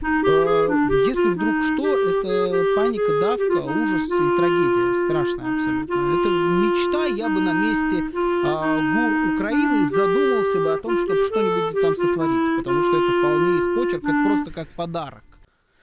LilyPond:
\new Staff \with { instrumentName = "clarinet" } { \time 4/4 \tempo 4 = 133 dis'8 g'8 gis'8 d'8 g'8 f'8 dis'4 | g'4 gis'8 g'4 gis'4 g'16 f'16 | dis'4 f'2. | dis'4 f'2. |
dis'2 f'4 dis'4~ | dis'4 d'4 g'2 | f'8 g'8 a'4 g'8 f'8 e'4 | f'2. d'4 | }